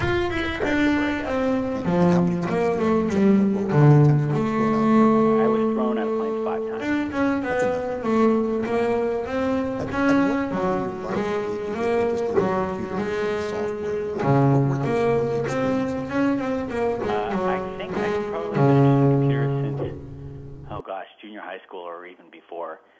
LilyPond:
\new Staff \with { instrumentName = "double bass" } { \time 4/4 \tempo 4 = 97 f'8 e'8 d'4 c'4 f4 | ais8 a8 g4 d4 a4~ | a2. d'8 cis'8 | b4 a4 ais4 c'4 |
cis'4 fis4 gis4 ais4 | fis4 gis2 cis4 | ais4 c'4 cis'8 c'8 ais8 gis8 | fis4 gis4 cis2 | }